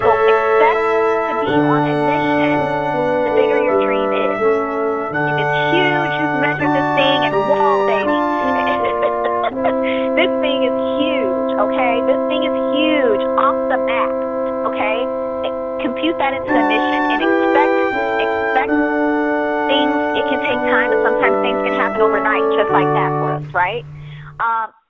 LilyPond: <<
  \new Staff \with { instrumentName = "trumpet" } { \time 4/4 \tempo 4 = 82 e''2 fis''2~ | fis''4 e''2 fis''4~ | fis''4 a''4 ais''4 a''4 | g''1~ |
g''1~ | g''2~ g''8 a''4 g''8~ | g''4. fis''2~ fis''8~ | fis''4 e''4. d''4. | }
  \new Staff \with { instrumentName = "horn" } { \time 4/4 cis''4 a'2. | b'2 a'2~ | a'4 d''2.~ | d''4 c''2.~ |
c''1~ | c''2.~ c''8 b'8~ | b'8 a'2.~ a'8 | b'2 a'2 | }
  \new Staff \with { instrumentName = "trombone" } { \time 4/4 a'4 e'4 d'2~ | d'2 cis'4 d'4~ | d'4 fis'4 g'4 f'4~ | f'4 e'2.~ |
e'1~ | e'2~ e'8 fis'4 g'8~ | g'8 e'4 d'2~ d'8~ | d'2 cis'4 fis'4 | }
  \new Staff \with { instrumentName = "tuba" } { \time 4/4 a2 d4 d'8 cis'8 | b8 a8 g4 a4 d4~ | d4 d'4 g4 d'8 c'8 | ais4 c'2.~ |
c'1~ | c'2~ c'8 d'4 e'8~ | e'8 cis'4 d'2 cis'8 | b8 a8 g4 a4 d4 | }
>>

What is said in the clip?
So expect to be on a mission the bigger your dream is. If it's huge, you've measured this thing and whoa, baby. this thing is huge, okay? This thing is huge off the map, okay? Compute that into a mission and expect expect things. It can take time, but sometimes things can happen overnight, just like that for us, right? Um,